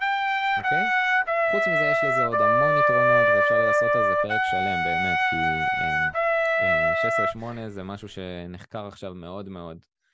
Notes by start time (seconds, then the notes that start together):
0.00 G5
0.63 F#5
1.26 E5
2.31 D5
4.29 F#5
6.13 E5